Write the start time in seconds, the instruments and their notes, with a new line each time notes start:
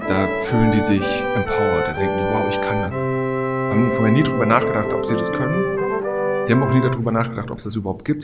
0.00 tuba D4, trombone E4, horn A4, trumpet E5
0.26 tuba C#4
0.45 tuba D4, trumpet F#5
0.51 trombone D4
0.96 tuba B3, trombone G4, horn D5, trumpet G5
1.22 horn B4
1.45 tuba A3, trombone A4, horn C5, trumpet F#5
1.93 tuba G3, trombone D4, horn B4, trumpet G5
2.89 tuba C3, trombone C4, horn G4, trumpet E5
3.86 tuba C4
4.33 tuba B3
4.58 tuba A3, horn A4
4.83 tuba G3
5.06 tuba F3, trumpet D5
5.29 tuba D3
5.53 tuba G3, horn G4
5.77 trombone B3, trumpet C5
5.88 trombone A3
6.03 trombone B3, trumpet D5
6.49 tuba C3, trombone E4, trumpet C5